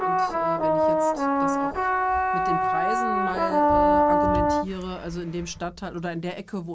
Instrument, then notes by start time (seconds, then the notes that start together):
trombone
0.00 F#4
0.30 E4
0.59 D#4
1.16 C#4
1.75 F#4
3.36 E4
3.50 D4